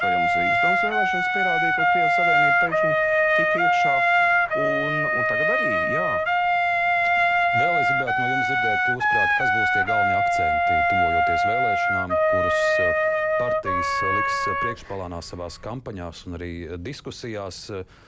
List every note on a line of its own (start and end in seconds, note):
0.00 0.90 F5
0.90 1.78 F#5
1.78 2.68 F5
2.70 3.57 D#5
3.57 4.47 F5
4.49 6.25 D#5
6.25 8.04 F5
8.06 8.96 F#5
8.98 9.39 G#5
9.39 9.84 F#5
9.86 12.09 F5
12.09 13.64 D#5
13.64 14.76 C#5